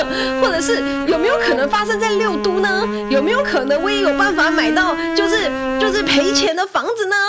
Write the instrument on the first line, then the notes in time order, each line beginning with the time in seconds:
cello
0.00 C4
0.55 C#4
1.10 A#3
1.59 G#3
3.77 C#4
4.31 D#4
4.85 E4
5.41 C4
5.95 C#4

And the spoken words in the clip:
或者是有没有可能发生在六都呢？有没有可能我也有办法买到就是就是赔钱的房子呢？